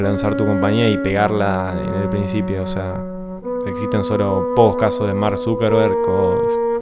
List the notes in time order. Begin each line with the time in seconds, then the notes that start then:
0.00 C#4
1.15 F#3
3.41 B3
5.67 A#3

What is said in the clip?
lanzar tu compañía y pegarla en el principio. O sea, existen solo pocos casos de Mark Zuckerberg o,